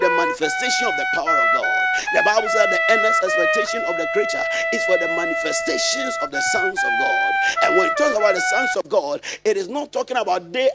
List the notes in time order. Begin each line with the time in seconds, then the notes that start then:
0.00 B4
0.41 F#5
1.25 E5
1.61 F#5
2.05 G#5
2.36 F#5
2.45 E5
3.25 D#5
3.66 E5
6.33 F#5
6.75 G5
7.55 E5
7.95 D5
8.19 E5
8.36 F#5